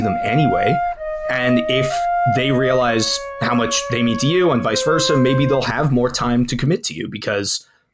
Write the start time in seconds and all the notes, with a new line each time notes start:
0.00 F5
0.96 D#5
1.89 F5
2.37 D#5
2.86 C#5
4.71 C5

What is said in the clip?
them anyway. And if they realize how much they mean to you and vice versa, maybe they'll have more time to commit to you because